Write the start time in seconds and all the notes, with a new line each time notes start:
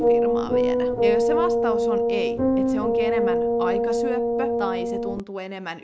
0.00 A#3
0.49 B3
0.97 A#3
2.38 C4
2.81 A#3